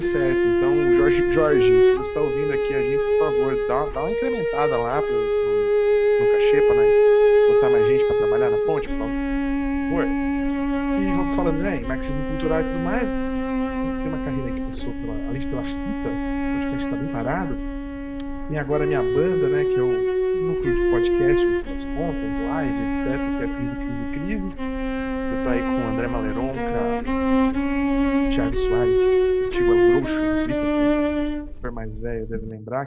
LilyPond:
\new Staff \with { instrumentName = "viola" } { \time 4/4 \tempo 4 = 61 f'4. fis'8 gis'2 | ais'4 gis'2.~ | gis'4 cis'2. | c'2. cis'4~ |
cis'2. fis'4~ | fis'4 f'4 cis'2~ | cis'4 c'2 ais8 c'8 | cis'4 fis'4 f'8 dis'8 d'4 | }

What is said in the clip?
certa. Então, Jorge, Jorge se você está ouvindo aqui a gente, por favor, dá, dá uma incrementada lá pra, no, no, no cachê para nós botar mais gente para trabalhar na ponte, por favor. E vamos falando né, em marxismo cultural e tudo mais. Tem uma carreira aí que passou pela. Além de ter uma fita, o podcast está bem parado. Tem agora a minha banda, né, que é o núcleo de podcast, no fim das contas, live, etc., que é a Crise, Crise, Crise, que eu tô aí com o André Maleronca, Thiago Soares, antigo Algrouxo do Twitter, quem for mais velho deve lembrar,